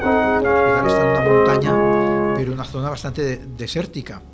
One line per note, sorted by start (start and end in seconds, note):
0.00 0.39 C4
0.00 0.43 D#4
0.00 0.22 A4
0.00 0.41 F#5
0.22 0.82 G#4
0.39 0.79 C#4
0.39 1.24 C#4
0.39 0.83 F5
0.82 1.23 F#3
0.82 1.22 A#4
0.82 1.63 D#5
1.22 1.62 G#3
1.22 1.62 C4
1.22 1.42 G#4
1.44 1.62 F#4
1.62 2.43 C#3
1.62 2.43 G#3
1.62 2.43 F4
1.62 2.44 C#5